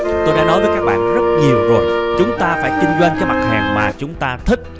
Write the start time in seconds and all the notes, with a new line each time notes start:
0.00 A3 F4 C5 D#5
0.80 A#3 A#4 D5
2.35 D#4 G5
2.75 D4
2.95 D#4
3.12 C4 C5 G#5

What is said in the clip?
Tôi đã nói với các bạn rất nhiều rồi, chúng ta phải kinh doanh cái mặt hàng mà chúng ta thích